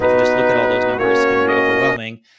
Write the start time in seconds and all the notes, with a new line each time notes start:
0.00 B3 D#4 F#4 B4
0.98 A#3 C#4 C#5
1.48 D#5